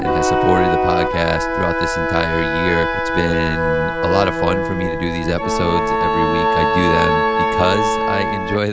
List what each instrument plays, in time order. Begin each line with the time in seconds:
0.00 bassoon D#4, clarinet F#4, oboe B4, flute F#5
1.09 clarinet E4, bassoon E4, flute G#5
3.23 bassoon E3
5.36 bassoon A3, oboe C#5, flute A5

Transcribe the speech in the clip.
and has supported the podcast throughout this entire year. It's been a lot of fun for me to do these episodes every week. I do them because I enjoy